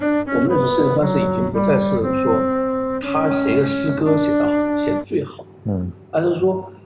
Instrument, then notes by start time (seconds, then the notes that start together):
bassoon
0.00 D4
0.26 C#4
0.48 B3
1.00 F#3
1.53 G3
2.01 C4
3.01 C#4
4.04 D4